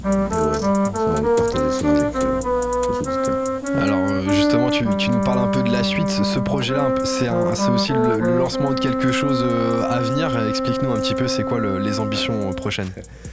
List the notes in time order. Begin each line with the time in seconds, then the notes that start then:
0.03 G3
0.29 A3
0.60 G3
0.93 A3
1.22 A#3
1.52 C4
1.82 D4
2.12 C4
2.42 B3
3.04 C4
3.61 C#4
4.25 D4
4.83 G3
6.66 C4
7.29 F3
7.56 G3
7.87 A3
8.19 F3
8.50 C4